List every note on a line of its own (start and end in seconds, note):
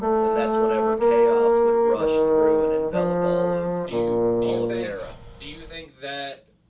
0.00 0.97 A3
0.99 1.95 A#3
1.98 2.92 D#3
2.92 3.88 F3
3.89 4.86 A#2